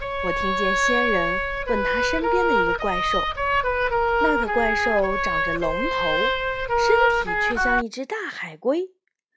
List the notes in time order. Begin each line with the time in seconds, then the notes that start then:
0.00 C#5
1.66 B4
2.22 A#4
2.78 D#5
3.36 C#5
3.63 B4
3.90 A#4
4.46 G#4
5.02 C#5
5.60 C5
6.69 A#4
7.26 G#4
7.55 F#4